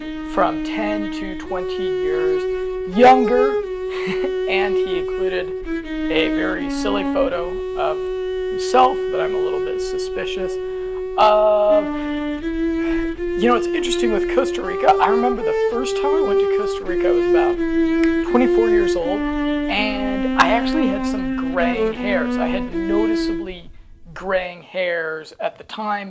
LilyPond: \new Staff \with { instrumentName = "viola" } { \time 4/4 \tempo 4 = 82 dis'2 fis'2 | gis'4 fis'2~ fis'8. e'16 | dis'4 cis'4 fis'2~ | fis'1 |
d'4 e'4 f'2 | g'4 a'8 g'4. f'4 | e'4 f'4 d'4 c'4~ | c'4. b16 a16 b4 e'4 | }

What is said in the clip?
from 10 to 20 years younger, and he included a very silly photo of himself that I'm a little bit suspicious of. You know, it's interesting with Costa Rica. I remember the first time I went to Costa Rica, I was about 24 years old, and I actually had some graying hairs. I had noticeably graying hairs at the time.